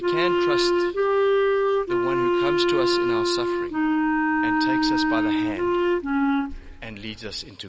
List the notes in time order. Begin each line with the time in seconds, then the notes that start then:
0.00 F4
0.93 G4
1.87 F4
3.70 D#4
5.55 F4
6.01 C#4